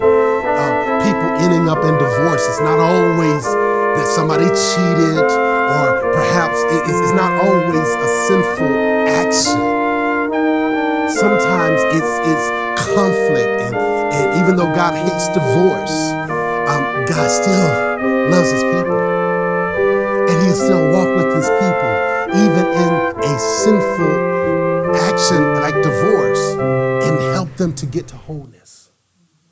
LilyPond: <<
  \new Staff \with { instrumentName = "trumpet" } { \time 4/4 \tempo 4 = 70 e''2 d''4 c''4 | d''4 e''4 f''4 d''4 | c''4 d''4 dis''4 f''4 | g''4 f''8 dis''8 d''4 dis''4 |
f''4 g''2 d''4 | f''4 dis''4 d''2 | e''4 f''4 g''4 c''4~ | c''4 d''2 e''4 | }
  \new Staff \with { instrumentName = "horn" } { \time 4/4 a'2 b'4 a'4 | ais'2 c''4. ais'8 | a'8 c''8 ais'4 a'4 ais'4~ | ais'4 c''4 ais'2~ |
ais'1 | d''4 c''2 b'4 | c''2 b'4 a'8 b'8 | c''2 b'4 c''4 | }
  \new Staff \with { instrumentName = "trombone" } { \time 4/4 c'8 d'8 e'4 f'8 e'4. | f'4 g'4 c'4 f'4~ | f'2 dis'4 f'4 | dis'8 d'8 c'4 f'4 ais4 |
d'4 dis'2 f'8. g'16 | gis'4 g'4 a'4 g'4~ | g'4 a'4 g'8 f'8 e'4 | g'4 a'4 g'2 | }
  \new Staff \with { instrumentName = "tuba" } { \time 4/4 a8 b8 c'4 gis4 a4 | gis4 g4 a4 ais4 | f4 ais4 c'4 d'4 | dis'4 a4 ais4 g4 |
gis8 g8 dis8 f8 g8 dis8 ais4 | b4 c'4 f4 g4 | c'4 a4 e'4 a8 g8 | f8 e8 f8 d8 g4 c4 | }
>>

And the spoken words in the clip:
Um, people ending up in divorce, it's not always that somebody cheated, or perhaps it's not always a sinful action. Sometimes it's, it's conflict, and, and even though God hates divorce, um, God still loves his people. And he'll still walk with his people, even in a sinful action like divorce, and help them to get to wholeness.